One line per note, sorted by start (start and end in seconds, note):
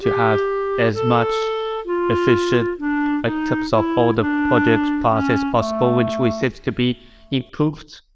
0.00 0.92 G4
0.93 1.85 A4
1.85 2.77 F4
2.77 3.23 D4
3.23 3.69 D#4
3.70 4.16 E4
4.19 5.09 D4
5.09 5.55 C#4
5.56 6.48 A3